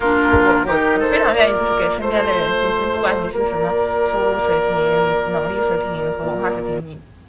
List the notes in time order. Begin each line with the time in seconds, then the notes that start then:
0.00 A#3 D4 F4 A#4
0.65 D#3 D#4 G4
0.99 A4 C5
1.31 A#3 F4 A#4 D5
2.01 A3 C5
3.32 A#3 A#4 D5
6.20 A#2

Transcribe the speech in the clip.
是我我我非常愿意就是给身边的人信心，不管你是什么收入水平、能力水平和文化水平，你